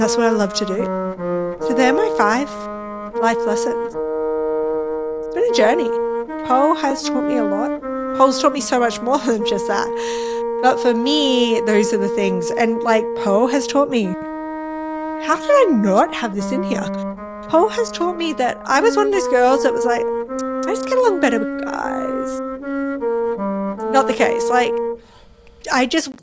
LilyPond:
\new Staff \with { instrumentName = "bassoon" } { \time 4/4 \tempo 4 = 77 ais8 gis8 fis8 f8 dis4 gis4 | ais4 dis2 ais4 | dis'4 d'4 c'4 gis4 | ais1~ |
ais2 dis'2~ | dis'4 g4 gis2 | cis'8 b8 ais4 c'4 cis'4 | c'4 cis'8 ais8 g8 a8 ais4 | }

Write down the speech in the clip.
that's what I love to do. So they're my five life lessons. It's been a journey. Pole has taught me a lot. Pole's taught me so much more than just that. But for me, those are the things. And like Pole has taught me, how did I not have this in here? Pole has taught me that I was one of those girls that was like, I just get along better with guys. Not the case. Like, I just